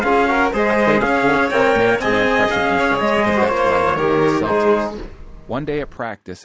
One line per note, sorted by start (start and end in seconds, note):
0.00 0.52 C#4
0.00 0.27 F4
0.00 0.29 G#4
0.00 0.49 F5
0.27 0.51 F#4
0.27 0.53 A#4
0.53 1.02 G#3
0.53 1.51 G#4
0.53 1.02 C5
0.53 1.00 D#5
1.00 1.51 C#4
1.00 2.00 C#5
1.00 1.49 F5
1.50 1.75 C4
1.50 2.01 A#4
1.50 1.99 G5
1.76 1.99 A#3
1.99 2.48 C4
1.99 3.36 G#4
1.99 2.74 D#5
1.99 2.49 G#5
2.50 3.00 C#4
2.50 2.99 F5
2.78 3.24 C#5
3.00 3.48 G#3
3.00 3.46 D#5
3.24 3.95 C5
3.36 3.48 F#4
3.46 3.96 A#3
3.46 3.98 F4
3.46 4.42 C#5
3.95 4.45 D#3
3.95 4.44 G4
3.95 4.45 A#4
4.42 4.97 G#3
4.42 4.93 D#4
4.42 4.96 G#4
4.42 4.91 C5